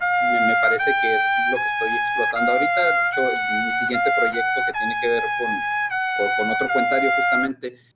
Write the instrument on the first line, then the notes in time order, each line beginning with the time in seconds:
trumpet
0.00 F5
0.78 G5
1.55 G#5
2.35 F5
3.11 F#5
3.93 F5
4.32 F#5
4.73 G#5
5.90 F#5
6.68 F5